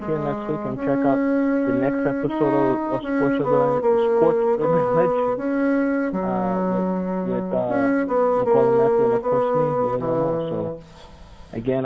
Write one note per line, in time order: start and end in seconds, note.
0.00 0.75 G#3
0.75 2.27 C#4
2.27 3.02 D#4
3.02 3.40 C#4
3.43 3.81 B3
3.81 4.58 A#3
4.60 5.37 B3
5.37 6.12 C#4
6.12 7.66 F#3
7.68 8.07 C#4
8.07 8.44 B3
8.44 9.21 A#3
9.21 9.98 B3
9.99 10.76 E3